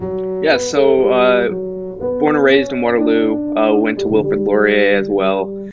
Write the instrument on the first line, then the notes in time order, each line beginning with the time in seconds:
tuba
0.00 F#3
0.49 B3
0.73 A3
0.98 G3
1.49 F#3
2.00 B3
2.50 C#4
2.96 D4
3.96 G3
4.10 D3
4.22 G3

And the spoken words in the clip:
Yeah, so uh, born and raised in Waterloo, uh, went to Wilfrid Laurier as well.